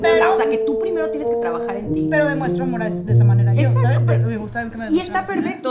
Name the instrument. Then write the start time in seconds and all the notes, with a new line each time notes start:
tuba
0.00 A3
1.22 A#3
1.86 D#3
2.43 F3
3.08 A#2